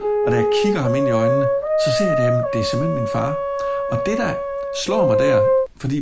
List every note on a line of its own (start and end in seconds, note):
0.00 0.79 G#4
0.81 1.62 C#5
1.62 2.42 D#5
2.42 4.85 C#5
4.87 5.66 C5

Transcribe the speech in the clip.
og da jeg kigger ham ind i øjnene, så ser jeg, at det er simpelthen min far. Og det, der slår mig der, fordi